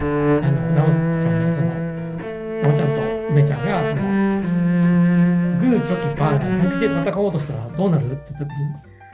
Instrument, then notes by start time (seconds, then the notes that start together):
cello
0.00 D3
0.42 E3
2.21 A3
3.54 A#3
3.74 A3
3.98 G3
4.43 F3
5.72 A#3
6.19 G#3
6.42 F#3
6.63 C#4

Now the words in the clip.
あのなおちゃんもそのなおちゃんと梅ちゃんがそのグーチョキパーが本気で戦おうとしたらどうなるって時に